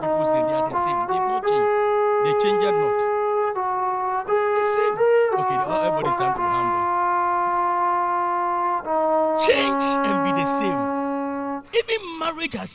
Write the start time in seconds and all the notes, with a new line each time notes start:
0.00 D#4
0.73 F4
1.08 F#4
1.43 G#4
3.55 F#4
4.27 G#4
4.96 A#4
5.31 F#4
5.67 D#4
6.04 F4
6.18 F#4
6.37 F4
8.84 D#4
9.52 C#4